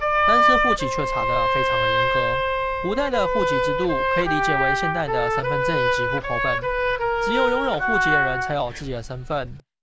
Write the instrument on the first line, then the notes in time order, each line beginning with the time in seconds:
oboe
0.00 D5
0.78 C5
3.12 B4
3.88 C5
4.25 G4
5.06 A4
5.43 B4
6.22 C#5
6.62 B4
6.99 A#4
7.79 F#4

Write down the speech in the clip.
但是户籍却查得非常的严格。古代的户籍制度可以理解为现代的身份证以及户口本，只有拥有户籍的人才有自己的身份，